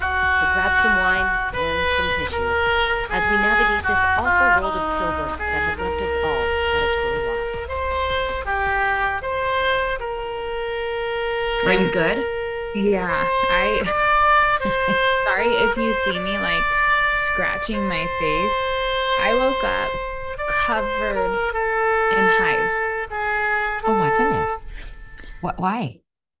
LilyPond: \new Staff \with { instrumentName = "oboe" } { \time 4/4 \tempo 4 = 78 fis'2 b'4 ais'4 | gis'4 fis'8 f'8 dis'4 gis'8 ais'8~ | ais'2 c''4 g'4 | c''4 ais'2.~ |
ais'4 c''4 d''4 c''4 | ais'8 c''8 d''2 c''4~ | c''2~ c''8 d''8 c''8 ais'8 | a'2 gis'4 a'4 | }